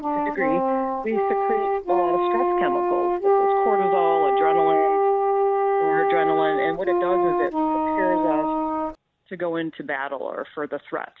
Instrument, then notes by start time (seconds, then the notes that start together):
saxophone
0.00 D4
0.34 C4
1.09 G4
1.82 F4
3.19 G4
6.81 F4
7.49 D#4